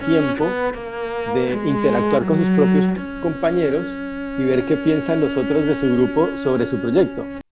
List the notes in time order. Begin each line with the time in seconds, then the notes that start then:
0.00 C#4
0.38 B3
0.73 A#3
1.53 G#3
2.21 F#3
2.97 C#4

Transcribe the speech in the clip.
tiempo de interactuar con sus propios compañeros y ver qué piensan los otros de su grupo sobre su proyecto.